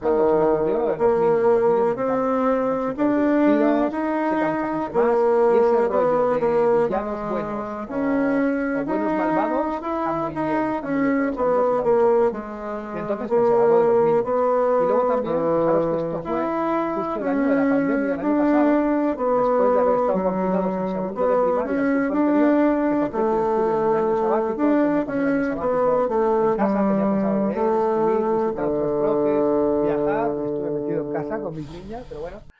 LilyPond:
\new Staff \with { instrumentName = "bassoon" } { \time 4/4 \tempo 4 = 61 dis4 ais4 c'4 d'4 | dis'4 ais4 b8 ais8 gis4 | cis'4 dis'4 e'8 dis'8 cis'8 b8 | ais8 gis4 ais4 b4 e8~ |
e8 e'4 cis'4 d'4 b8~ | b8 fis4 b8 cis'8 d'4 a8~ | a4 d'8 cis'8 b8 a8 g4 | a4 d2. | }